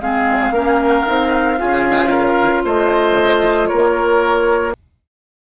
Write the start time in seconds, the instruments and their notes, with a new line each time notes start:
0.00 bassoon G#3, clarinet C4, oboe G#4, flute F5
0.50 bassoon A#3, clarinet C#4, oboe A#4
1.05 bassoon C4, clarinet D#4
1.57 bassoon C#4, clarinet F4, oboe G#4
2.09 oboe A#4
2.64 bassoon A3, oboe C5, flute D#5
3.67 bassoon A#3, oboe A#4, flute C#5